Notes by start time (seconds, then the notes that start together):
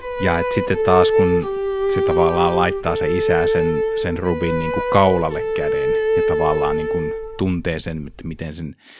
0.00 B4
0.73 A4
1.42 G4
2.84 A4
4.24 B4
5.29 A4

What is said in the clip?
Ja että sitten taas kun se tavallaan laittaa se isä sen, sen Rubin niin kuin kaulalle käden ja tavallaan niin kuin tuntee sen, että miten sen